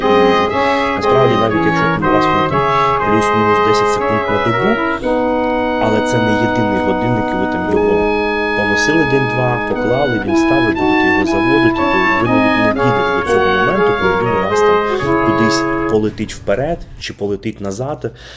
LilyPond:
<<
  \new Staff \with { instrumentName = "oboe" } { \time 4/4 \tempo 4 = 120 dis''4 e''4 dis''4 cis''4 | dis''4 e''4 dis''2 | e''2 fis''2~ | fis''2.~ fis''8 gis''8~ |
gis''2.~ gis''8 fis''8~ | fis''8 gis''4 a''4 gis''4 a''8~ | a''8 gis''4 f''4 fis''4 f''8~ | f''8 dis''4. cis''2 | }
  \new Staff \with { instrumentName = "trumpet" } { \time 4/4 gis'2.~ gis'8 ais'8 | c''4 cis''4 c''2 | cis''8 b'8 ais'4 b'2~ | b'1~ |
b'1~ | b'2.~ b'8 cis''8~ | cis''8 dis''4 cis''2~ cis''8~ | cis''4 c''4 gis'2 | }
  \new Staff \with { instrumentName = "saxophone" } { \time 4/4 c'4 cis'4 c'4 cis'4 | fis'4 gis'2.~ | gis'4 fis'8 e'8 dis'2~ | dis'1~ |
dis'1~ | dis'8 e'4 fis'4 e'4.~ | e'8 dis'4 gis'4 fis'4 gis'8 | ais'4 gis'8. fis'16 e'2 | }
  \new Staff \with { instrumentName = "tuba" } { \time 4/4 gis4 cis'4 gis8 fis8 e4 | dis4 cis4 gis2 | cis'2 b2~ | b2.~ b16 gis8.~ |
gis2.~ gis8 b8~ | b8 e'4 dis'4 e'4 cis'8~ | cis'8 c'4 cis'4 ais4 gis8 | fis4 gis4 cis2 | }
>>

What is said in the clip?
І насправді, навіть якщо там у вас вони там плюс-мінус 10 секунд на добу, але це не єдиний годинник, і ви там його поносили день-два, поклали, він став, і будете його заводити, то ви навіть не дійдете до цього моменту, коли він у вас там кудись полетить вперед чи полетить назад